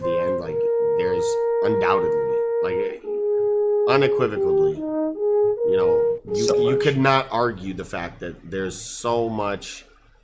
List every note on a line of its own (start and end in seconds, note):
0.00 0.43 C5
0.45 3.02 A#4
3.03 4.32 G#4
4.32 4.74 G4
4.74 5.14 D#4
5.14 5.56 G#4
5.56 6.21 A#4
6.27 6.91 G#4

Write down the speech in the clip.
the end, like there's undoubtedly, like unequivocally, you know, you So you could not argue the fact that there's so much